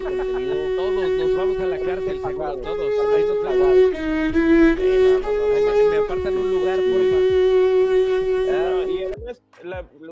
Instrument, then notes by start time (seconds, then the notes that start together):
viola
0.00 F#4
2.63 G#4
3.48 F#4
3.92 D#4
4.33 E4
4.77 F#4
5.23 G#4
6.08 F#4